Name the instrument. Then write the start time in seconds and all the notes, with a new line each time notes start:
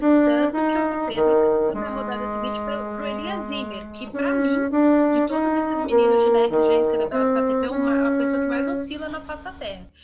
bassoon
0.00 D4
0.52 D#4
1.15 D#3
1.73 G#3
4.12 C#4
4.71 D4
5.29 D#4
5.90 A#3
6.49 D#3
7.10 C4
7.69 C#4